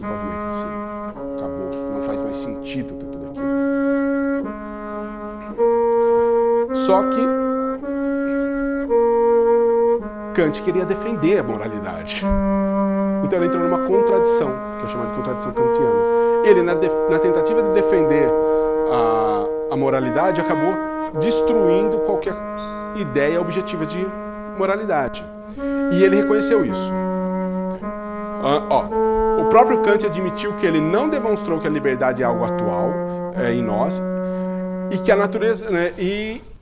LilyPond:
\new Staff \with { instrumentName = "bassoon" } { \time 4/4 \tempo 4 = 54 gis4 cis2 cis'4 | gis4 ais4 c'4 cis'4 | ais4 gis2 g4 | c'8 ais8 gis4 ais4 dis4~ |
dis2 dis'4 dis4 | gis2. cis'4 | fis4 gis4 a4 gis4~ | gis4 f4 fis2 | }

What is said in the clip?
o pavimento de cima. Acabou. Não faz mais sentido ter tudo aquilo. Só que Kant queria defender a moralidade. Então ele entrou numa contradição, que é chamada de contradição kantiana. Ele, na, na tentativa de defender a, a moralidade, acabou destruindo qualquer ideia objetiva de moralidade. E ele reconheceu isso. Uh, ó, o próprio Kant admitiu que ele não demonstrou que a liberdade é algo atual é, em nós e que a natureza né, e